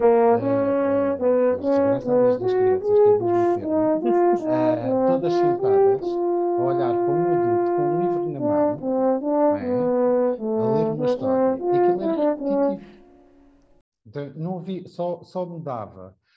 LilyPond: \new Staff \with { instrumentName = "horn" } { \time 4/4 \tempo 4 = 150 ais4 cis'2 b4 | cis'4 b4 fis'4 gis'4 | f'4 dis'4 f'4 dis'4 | c'4 f'4 g'4 f'4~ |
f'1~ | f'4 d'4 c'4 d'4 | b2 a4. b8 | c'4 f'4 e'8 d'8 cis'4 | }